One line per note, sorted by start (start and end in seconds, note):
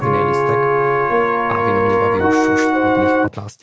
0.00 1.09 C#3
0.00 2.19 F4
0.00 1.10 G#4
0.00 2.18 C#5
1.09 2.18 A#3
1.09 2.73 A#4
2.19 3.28 D#4
2.19 3.28 F#4
2.19 3.28 F#5
2.73 3.27 C5